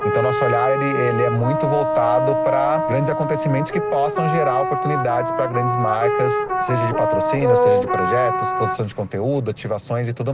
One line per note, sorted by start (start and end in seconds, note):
0.00 1.38 G#4
1.42 3.69 D#4
3.69 4.15 G#4
4.15 5.07 F#4
5.07 5.53 E4
5.53 5.99 F#4
6.00 6.46 G#4
6.49 6.68 F#4
6.68 6.91 E4
6.93 7.39 D#4
7.40 7.86 B3
7.88 8.80 F#4